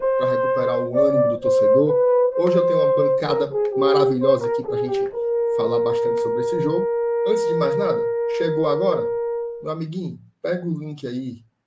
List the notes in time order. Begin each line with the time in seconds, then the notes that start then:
0.00 C5
0.93 D5
1.42 C5
1.85 B4
2.32 C5
3.26 A#4
3.50 G#4
3.71 G4
4.20 C5
4.40 A#4
4.64 G#4
4.87 G4
5.13 A#4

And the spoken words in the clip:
para recuperar o ânimo do torcedor. Hoje eu tenho uma bancada maravilhosa aqui para a gente falar bastante sobre esse jogo. Antes de mais nada, chegou agora? Meu amiguinho, pega o link aí,